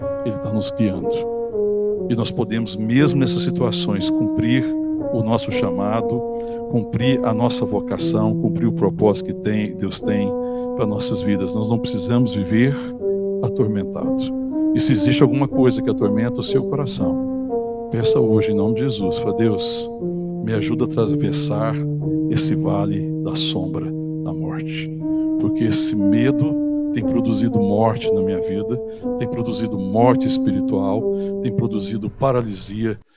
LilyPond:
\new Staff \with { instrumentName = "tuba" } { \time 4/4 \tempo 4 = 60 cis'4 ais8 gis8 fis4 f4 | dis'4 cis'8 b8 ais4 b4 | e4 fis4 b2~ | b4 g4 c'8 dis'8 d'8 c'8 |
b8 g8 c'8 ais8 a4 ais4 | f8 dis8 d4 dis2~ | dis4 dis'4 d'4 c'8 ais8 | a4 b4 c'4 g4 | }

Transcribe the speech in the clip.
ele está nos guiando. E nós podemos, mesmo nessas situações, cumprir o nosso chamado, cumprir a nossa vocação, cumprir o propósito que tem, Deus tem para nossas vidas. Nós não precisamos viver atormentado. E se existe alguma coisa que atormenta o seu coração, peça hoje em nome de Jesus, para Deus, me ajuda a atravessar esse vale da sombra da morte. Porque esse medo tem produzido morte na minha vida, tem produzido morte espiritual, tem produzido paralisia